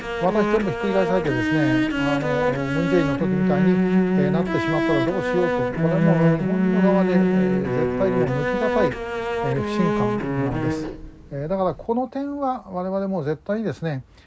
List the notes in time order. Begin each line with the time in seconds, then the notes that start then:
0.00 A#3
0.28 G#3
0.61 A#3
1.28 D#4
1.90 C#4
2.21 B3
2.55 C#4
3.19 F#3
4.46 E4
5.08 B3
5.76 E3
6.38 F#3
7.64 B2
8.27 B3
8.92 A#3
9.56 G#3
10.21 C#3
10.51 D#3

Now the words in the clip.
私全部ひっくり返されてですねあのムン・ジェインの時みたいに、えー、なってしまったらどうしようとこれはもう日本の側で、えー、絶対にもう抜きがたい、えー、不信感がです。だからこの点は我々も絶対にですね